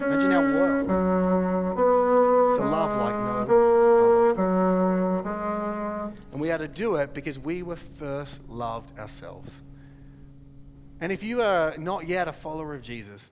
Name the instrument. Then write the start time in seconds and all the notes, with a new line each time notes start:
bassoon
0.00 C#4
0.88 F#3
1.75 B3
2.58 G#3
3.47 A#3
4.36 F#3
5.23 G#3
6.10 C#3